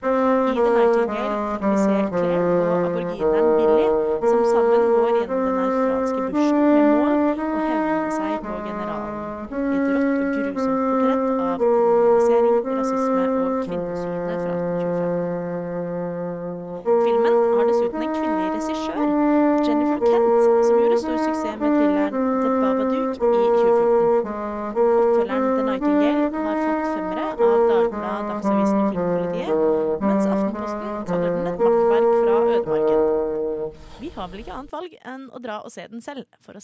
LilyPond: \new Staff \with { instrumentName = "bassoon" } { \time 4/4 \tempo 4 = 57 c'8 ais8 gis8 g8 f4 dis4 | ais4 c'4 d'4 dis'4 | gis4 cis'4 c'4 ais4 | c'4 f2. |
ais4 dis'4 d'4 ais4 | dis'8 d'8 c'4 ais4 gis8 ais8 | c'8 d'8 dis'4 ais8 gis8 g8 f8 | dis8 g8 gis8 f8 ais4 dis4 | }